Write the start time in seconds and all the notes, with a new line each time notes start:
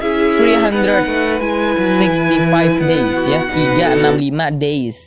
0.00 C#4 E4 G#4 E5
0.70 B3 D#4 B4 F#5
1.06 A3
1.40 G#3 E4 G#5
1.78 F#3
2.07 E3
2.78 B3 F#5
3.14 F#4
3.47 B2 D#4 B4
3.83 A4